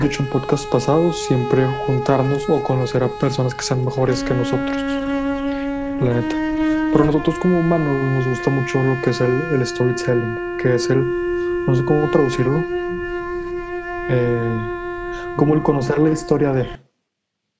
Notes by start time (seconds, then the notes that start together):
0.02 G#4
4.06 C#4
6.10 D#4
7.12 F4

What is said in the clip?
dicho en podcast pasados, siempre juntarnos o conocer a personas que sean mejores que nosotros, la neta. Pero nosotros como humanos nos gusta mucho lo que es el, el storytelling, que es el, no sé cómo traducirlo, eh, como el conocer la historia de